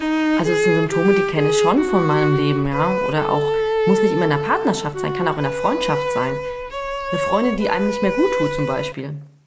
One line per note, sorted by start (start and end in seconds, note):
0.00 0.44 D#4
0.44 0.88 G#4
0.89 1.34 G4
1.35 1.76 G#4
1.76 2.66 F#4
2.72 3.14 B4
3.14 4.93 A4
4.93 5.37 F#4
5.37 6.70 B4
6.70 7.58 C#5
7.58 8.92 B4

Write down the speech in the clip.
Also das sind Symptome, die kenne ich schon von meinem Leben, ja. Oder auch, muss nicht immer in der Partnerschaft sein, kann auch in der Freundschaft sein. Eine Freundin, die einem nicht mehr gut tut zum Beispiel.